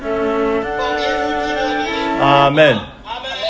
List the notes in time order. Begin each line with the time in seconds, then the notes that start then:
0.00 A3 C#4 A4 E5
0.62 D4 F#5
1.55 G5
1.84 C#4 E4 A5